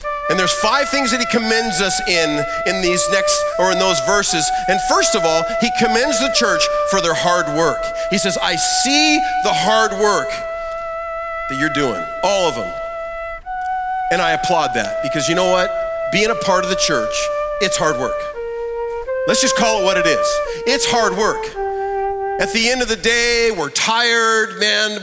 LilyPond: \new Staff \with { instrumentName = "flute" } { \time 4/4 \tempo 4 = 85 d''4 e''4 fis''4 e''4 | d''4 e''4 fis''4 e''4 | fis''8 e''8 d''4 e''2 | fis''2 e''2~ |
e''2. fis''4~ | fis''4 e''2 d''4~ | d''2 ais'4 c''4 | d''4 ais'4 a'8 g'4. | }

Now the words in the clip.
And there's five things that he commends us in in these next or in those verses. And first of all, he commends the church for their hard work. He says, "I see the hard work that you're doing, all of them." And I applaud that because you know what? Being a part of the church, it's hard work. Let's just call it what it is. It's hard work. At the end of the day, we're tired, man.